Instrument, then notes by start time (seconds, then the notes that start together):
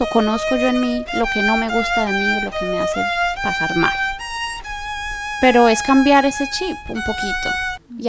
violin
0.01 D#5
1.07 F5
1.23 G5
1.69 F5
2.06 G5
2.52 D#5
2.94 F5
3.36 G5
4.18 A#5
4.64 G#5
6.94 F#5